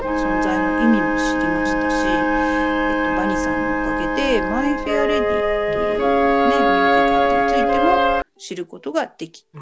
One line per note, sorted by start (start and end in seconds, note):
0.00 5.96 G#3
0.00 4.84 D#4
0.00 5.94 C5
0.00 4.84 G#5
4.84 8.22 G#4
4.84 5.97 D#5
5.97 8.22 C#4
5.97 7.67 C#5
5.97 8.22 F5
7.67 8.22 C5